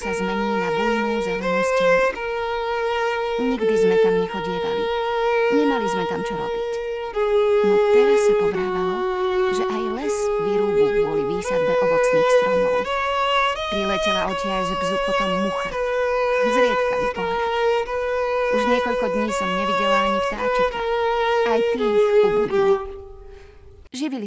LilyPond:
\new Staff \with { instrumentName = "violin" } { \time 4/4 \tempo 4 = 84 ais'2 c''4 ais'4~ | ais'4 a'4 ais'2~ | ais'2 gis'2 | fis'2 gis'2 |
b'2 cis''4 dis''4 | cis''2 b'2 | ais'4 b'2 cis''4~ | cis''8 b'8 ais'4. gis'4 g'8 | }